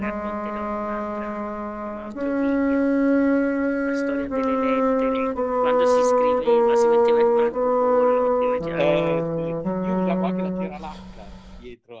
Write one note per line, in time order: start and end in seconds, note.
0.00 2.14 G#3
2.14 4.28 C#4
4.30 5.35 C4
5.35 6.42 B3
6.44 7.51 A#3
7.51 8.59 B3
8.59 9.63 E3
9.63 10.70 F#3